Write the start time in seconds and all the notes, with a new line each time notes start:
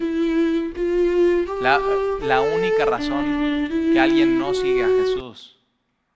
0.00 E4
0.76 F4
1.46 G4
2.21 A4
2.97 D4
3.70 E4
4.43 F#4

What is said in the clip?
La, la única razón que alguien no sigue a Jesús